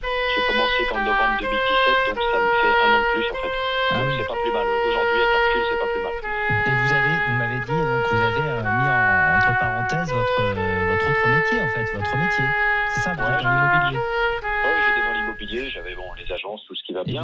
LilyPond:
\new Staff \with { instrumentName = "oboe" } { \time 4/4 \tempo 4 = 125 b'2 g'4 c''4~ | c''8 ais'2~ ais'8 c''4~ | c''4 ais'2.~ | ais'4 gis'2. |
ais'2 fis'2~ | fis'4 b'4 a'2~ | a'4 gis'2~ gis'8 fis'8 | f'4 ais'4 gis'2 | }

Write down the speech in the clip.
J'ai commencé qu'en novembre 2017, donc ça me fait un an de plus en fait. Ah donc oui. c'est pas plus mal. Aujourd'hui, avec le recul, c'est pas plus mal. Et vous avez, vous m'avez dit, donc vous avez euh, mis en, entre parenthèses votre euh, votre autre métier en fait, votre métier. C'est ça, vous Ouais, êtes dans l'immobilier. Ouais, j'étais dans l'immobilier, j'avais bon les agences, tout ce qui va Et bien.